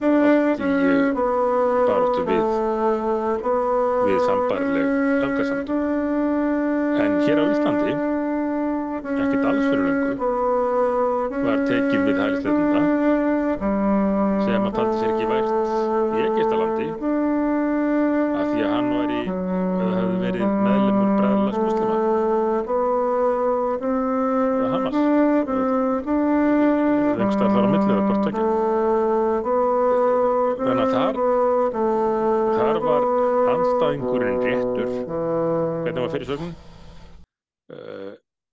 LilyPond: \new Staff \with { instrumentName = "bassoon" } { \time 4/4 \tempo 4 = 53 d'8 cis'8 b4 a4 b4 | cis'4 d'2. | cis'4 b4 cis'4 d'4 | g4 a2 d'4~ |
d'4 fis4 g4 a4 | b4 c'4 d'8 c'8 d'4 | g4 a4 b4 c'8 b8 | a4 b4 b,4 e4 | }